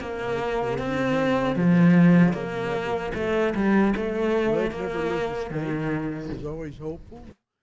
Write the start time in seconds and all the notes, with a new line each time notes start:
0.00 A#3
0.78 C4
1.55 F3
2.33 A#3
3.14 A3
3.54 G3
3.96 A3
4.71 A#3
5.50 D#3